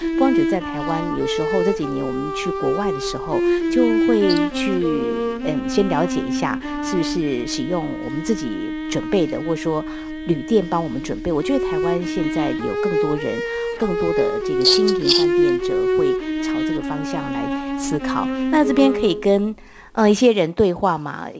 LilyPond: \new Staff \with { instrumentName = "viola" } { \time 4/4 \tempo 4 = 100 e'4 d'4 a'4 g'4~ | g'4. f'8 e'4 d'8 c'8 | ais4 c'2 d'4 | dis'1~ |
dis'2. fis'4 | dis'4 gis'4 ais'4 gis'4 | fis'4 f'4 fis'4 dis'4 | cis'2 c'4 gis4 | }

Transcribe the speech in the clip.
光只在台湾，有时候这几年我们去国外的时候，就会去嗯，先了解一下是不是使用我们自己准。备的，或者说旅店帮我们准备，我觉得台湾现在有更多人、更多的这个经营饭店者会朝这个方向来思考。那这边可以跟呃一些人对话嘛？